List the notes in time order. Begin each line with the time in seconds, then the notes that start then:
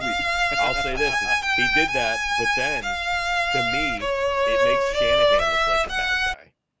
0.00 F5
0.97 G#5
1.42 G5
1.87 G#5
2.82 F5
4.00 C#5
4.93 D5
5.39 E5
5.88 F#5